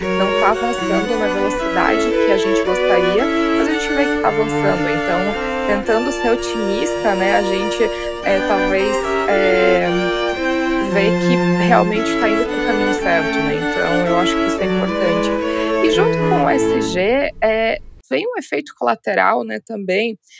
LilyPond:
<<
  \new Staff \with { instrumentName = "violin" } { \time 4/4 \tempo 4 = 113 cis''4 fis''2 e''4 | b'8 cis''8 d''4 e''4 fis''4 | f''2. a''4 | ais''2.~ ais''8 g''8~ |
g''8 ais''8 e''8 f''4 g''4.~ | g''8 a''2 e''4 fis''8~ | fis''8 g''4 fis''4 e''4 d''8~ | d''4 cis''4 b'4 a'4 | }
  \new Staff \with { instrumentName = "violin" } { \time 4/4 ais'4 cis''4 b'4. a'8~ | a'4 b'4 a'2~ | a'2. d''4~ | d''1~ |
d''8 c''8 ais'8 a'4 d''4 c''8~ | c''2~ c''8 a'4.~ | a'1 | b'4. a'4 gis'8 e'4 | }
  \new Staff \with { instrumentName = "viola" } { \time 4/4 fis'4. e'8 d'4 e'4~ | e'4 fis'4 e'4 d'4~ | d'2. f'4~ | f'2.~ f'8 d'8~ |
d'8 g'4 f'2 e'8~ | e'8 f'2 e'4 d'8~ | d'8 cis'4 d'4 e'4 fis'8 | e'2~ e'8 d'8 cis'4 | }
  \new Staff \with { instrumentName = "cello" } { \time 4/4 fis8 gis8 ais8 fis8 b4 cis'4 | e'4 b4 cis'4 d'4 | d4 d'4 c'4 ais4~ | ais2.~ ais8 b8~ |
b8 c'8 cis'8 d'8 c'8 ais4 c'8~ | c'8 f2 cis'4 b8~ | b8 a4 d'4 cis'4 fis8 | gis4 a4 e4 a,4 | }
>>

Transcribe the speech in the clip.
não está avançando na velocidade que a gente gostaria, mas a gente vê que está avançando, então tentando ser otimista, né, a gente é, talvez é, que realmente está indo para o caminho certo, né? Então eu acho que isso é importante. E junto com o SG, é, vem um efeito colateral, né, também,